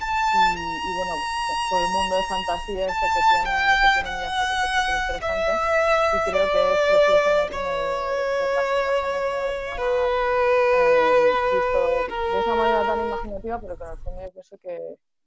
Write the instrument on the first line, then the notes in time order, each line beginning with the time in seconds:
violin
0.00 A5
0.56 A#5
2.87 A5
3.45 G5
4.05 F#5
5.21 E5
6.33 D5
7.52 C#5
9.77 B4
12.09 A#4